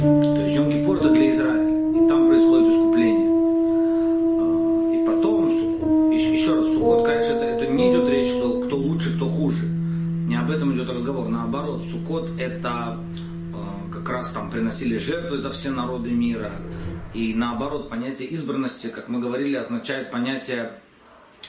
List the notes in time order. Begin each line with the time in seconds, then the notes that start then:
0.00 D4
0.99 D#4
1.93 E4
5.81 D#4
6.81 A#3
7.76 B3
8.69 E3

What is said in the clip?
То есть Йом-Кипур это для Израиля, и там происходит искупление. Э, И потом, еще раз, Суккот, конечно, это, это не идет речь, что кто лучше, кто хуже. Не об этом идет разговор. Наоборот, Суккот это э, как раз там приносили жертвы за все народы мира. И наоборот, понятие избранности, как мы говорили, означает понятие